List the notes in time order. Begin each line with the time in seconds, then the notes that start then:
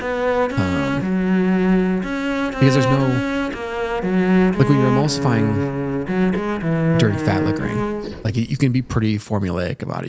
0.00 B3
0.50 C#4
1.01 F#3
2.03 C#4
2.52 C4
3.00 C#4
3.53 A#3
4.02 F#3
4.53 G#3
5.05 C#3
6.07 F#3
6.35 G#3
6.61 E3
7.08 D#3
7.60 G#3